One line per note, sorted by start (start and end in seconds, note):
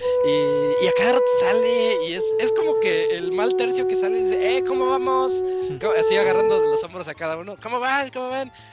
0.00 2.11 B4
2.15 3.19 A4
3.19 5.80 F#4
5.80 6.83 A4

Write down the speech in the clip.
Y, y a cada rato sale y es, es como que el mal tercio que sale y dice eh cómo vamos Co- así agarrando de los hombros a cada uno cómo van cómo van